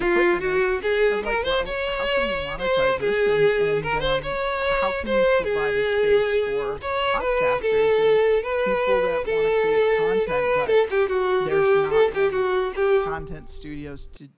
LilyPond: \new Staff \with { instrumentName = "violin" } { \time 4/4 \tempo 4 = 146 f'4 fis'4 gis'4 ais'8 c''8 | cis''2~ cis''16 c''4 gis'8.~ | gis'4~ gis'16 ais'8 c''8 cis''4.~ cis''16~ | cis''16 c''4 gis'2~ gis'8.~ |
gis'8 cis''4 b'4 a'4.~ | a'8 b'2 a'4.~ | a'4 b'4 a'8 g'8 fis'4 | g'4 a'8 g'8 fis'4 g'4 | }